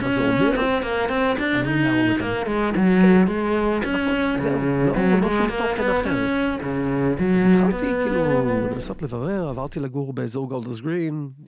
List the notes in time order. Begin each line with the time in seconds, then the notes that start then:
0.00 C#4
0.55 C4
0.82 A#3
1.09 C4
1.39 D4
1.64 D#4
2.19 A#3
2.46 G#3
2.76 F#3
3.27 G#3
3.84 C#4
4.39 C#3
4.95 F#3
5.22 G#3
5.49 A#3
5.77 B3
6.04 C#4
6.62 C#3
7.18 F#3
7.71 B3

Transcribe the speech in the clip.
מה זה אומר? עלולים להרוג אותנו. כן, נכון, זהו. לא, לא שום תוכן אחר. אז התחלתי כאילו לנסות לברר, עברתי לגור באזור גולדוס גרין,